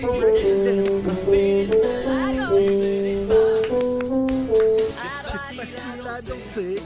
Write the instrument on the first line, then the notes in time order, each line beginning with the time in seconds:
tuba
0.02 B3
0.20 A3
0.42 G3
1.04 F#3
1.25 G3
1.68 A3
1.82 B3
2.04 C4
2.48 G3
3.27 A3
3.69 B3
4.09 C4
4.48 A3